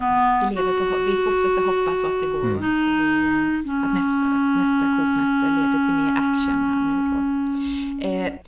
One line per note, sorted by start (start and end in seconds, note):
0.00 0.52 B3
0.53 2.59 F#4
2.59 3.63 D#4
3.64 8.33 C#4